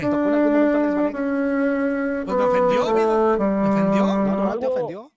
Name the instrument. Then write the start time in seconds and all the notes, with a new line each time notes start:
bassoon
0.01 D4
1.12 C#4
2.28 B3
2.85 A3
3.38 G3